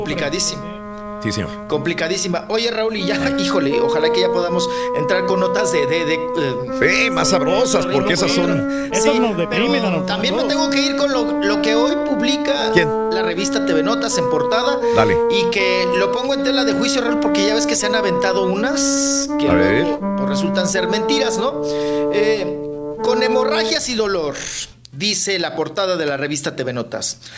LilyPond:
\new Staff \with { instrumentName = "bassoon" } { \time 4/4 \tempo 4 = 81 gis1 | cis'4 ais4 b2~ | b4 c'2 cis'4 | a8 gis8 fis4 cis'4 d'4~ |
d'4 a4 cis'4 b4 | ais4 b4 cis'4 d'4 | b4 cis'4 d'4 g4 | a4 d2 a4 | }